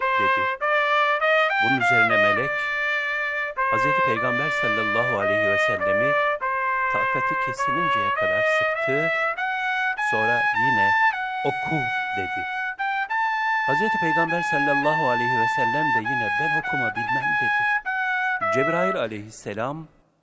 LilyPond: \new Staff \with { instrumentName = "trumpet" } { \time 4/4 \tempo 4 = 101 c''4 d''4 dis''8 g''8 f''8 dis''8 | d''2 c''4 d''4~ | d''8. dis''4 d''4 c''4~ c''16~ | c''8. cis''4 dis''4 e''4 fis''16~ |
fis''8. gis''4 a''4 fis''4~ fis''16~ | fis''4. g''8 a''2 | gis''4 a''2 gis''4 | fis''8 gis''16 a''16 gis''4 fis''4 e''4 | }